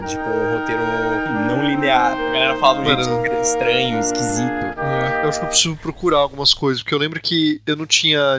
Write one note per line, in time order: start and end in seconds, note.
0.00 0.87 D#3
0.00 3.87 D#4
0.00 1.71 A#4
0.00 2.59 G5
0.89 1.31 D#4
1.32 1.73 D4
1.71 2.16 C4
1.71 3.00 C5
2.17 2.59 A#3
2.59 3.02 G#3
2.59 4.75 F5
3.04 3.89 A#3
3.04 4.33 A#4
3.87 4.74 A#2
3.87 4.73 D4
4.34 4.76 G#4
4.74 5.60 D#3
4.74 5.61 A#3
4.74 5.61 G4
4.74 5.61 D#5